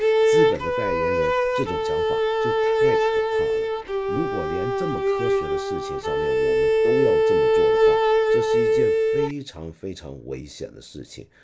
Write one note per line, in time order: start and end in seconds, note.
0.00 0.55 A4
0.60 1.65 B4
1.65 3.83 A4
3.87 6.02 G4
6.02 9.29 A4